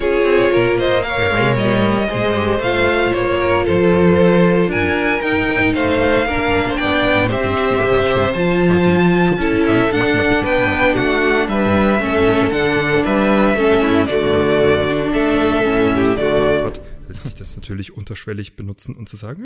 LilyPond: <<
  \new Staff \with { instrumentName = "violin" } { \time 4/4 \tempo 4 = 115 cis''4. dis''8 f''4 dis''4~ | dis''4 f''4 cis''4 c''4~ | c''4 gis''4 g''4 f''4~ | f''4 g''4 e''2 |
a''2~ a''8 e''8 fis''4 | g''4 fis''4 e''2 | fis''4 e''2 d''4~ | d''4 e''2 d''4 | }
  \new Staff \with { instrumentName = "violin" } { \time 4/4 gis'4 ais'8 c''8 cis''2 | c''2~ c''8 ais'8 a'4~ | a'4 ais'2 c''4 | ais'8. c''16 d''4 c''2~ |
c''2 a'2 | b'4 fis'4 b'4 a'4~ | a'4 b'4 a'8 e'8 fis'4~ | fis'4 a'4. g'8 fis'4 | }
  \new Staff \with { instrumentName = "viola" } { \time 4/4 f'2 ais'2 | gis'8 g'8 f'2.~ | f'2 dis'2 | d'2 g'2 |
f'2 e'4 d'4~ | d'2. cis'4 | d'2 cis'4 a4~ | a8 d'4. cis'4 a4 | }
  \new Staff \with { instrumentName = "cello" } { \time 4/4 cis'8 c'8 ais4. gis8 g4 | gis4 a4 ais4 f4~ | f4 d'4 dis'4 a4 | ais4 b4 c'4 c4 |
f2 cis'4 d'4 | b4 a4 g4 a4 | d4 g4 a4 d4~ | d4 a4 a,4 d4 | }
>>